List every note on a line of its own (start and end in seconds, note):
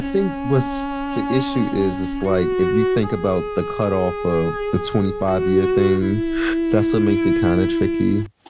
0.00 2.25 C#4
2.25 3.00 F#4
3.02 5.27 G#4
5.28 6.00 F#4
6.00 8.25 E4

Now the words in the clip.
think what's the issue is, it's like if you think about the cutoff of the 25 year thing, that's what makes it kind of tricky.